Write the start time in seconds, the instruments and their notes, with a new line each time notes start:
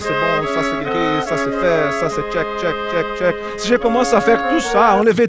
0.00 bassoon G#3, clarinet G#4, oboe C5, flute D#5
0.41 bassoon C#4, oboe C#5, flute E5
0.83 bassoon C4, clarinet A4, oboe D#5, flute F#5
1.25 bassoon C#4, clarinet G#4, oboe C#5, flute E5
1.48 oboe C5, flute D#5
1.65 bassoon C#3, oboe C#5, flute E5
2.09 bassoon G#3, oboe C5, flute D#5
3.78 bassoon C#3, oboe C#5, flute F5
4.19 bassoon C#4
4.42 bassoon C4
4.61 bassoon A#3, clarinet A#4, flute F#5